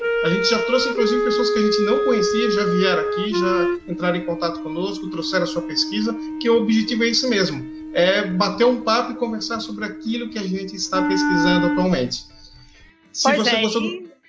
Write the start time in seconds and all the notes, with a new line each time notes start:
0.00 A#4
0.95 G#4
3.29 F4
3.77 D#4
10.93 D4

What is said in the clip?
A gente já trouxe, inclusive, pessoas que a gente não conhecia, já vieram aqui, já entraram em contato conosco, trouxeram a sua pesquisa, que o objetivo é isso mesmo. É bater um papo e conversar sobre aquilo que a gente está pesquisando atualmente. Se pois você é, gostou do...